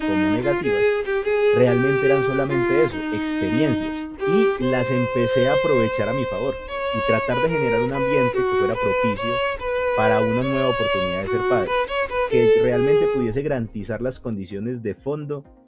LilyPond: \new Staff \with { instrumentName = "violin" } { \time 4/4 \tempo 4 = 144 dis'4 f'8 gis'4 g'8 gis'4 | g'2 f'4 dis'4~ | dis'2 g'4 c''4~ | c''1 |
cis''4. b'8 ais'4 b'4 | fis'4 b'4 cis''4 b'4~ | b'4 cis''2 fis'4 | b'8 cis''8 b'8 a'4 gis'4. | }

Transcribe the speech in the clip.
como negativas, realmente eran solamente eso, experiencias. Y las empecé a aprovechar a mi favor y tratar de generar un ambiente que fuera propicio para una nueva oportunidad de ser padre, que realmente pudiese garantizar las condiciones de fondo